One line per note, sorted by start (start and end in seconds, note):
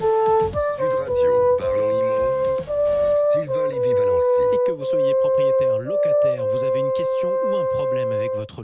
0.00 0.53 A4
0.53 0.78 D5
0.78 1.05 C5
1.06 1.60 B4
1.60 2.66 C5
2.67 3.46 D5
3.47 3.71 C5
3.71 4.77 B4
4.78 5.85 C5
5.85 6.37 D5
6.37 8.50 C5